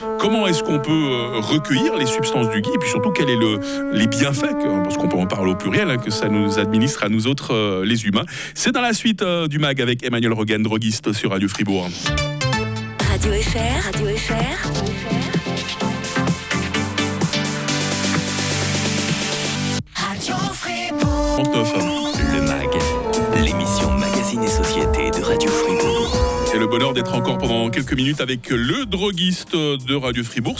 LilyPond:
\new Staff \with { instrumentName = "bassoon" } { \time 4/4 \tempo 4 = 69 a4 gis4 a4 b4 | cis'4 d'4 gis4 a4 | d1~ | d1~ |
d1~ | d1 | d'4. cis'8 b8 a8 g4 | a4 ais4 b4 fis4 | }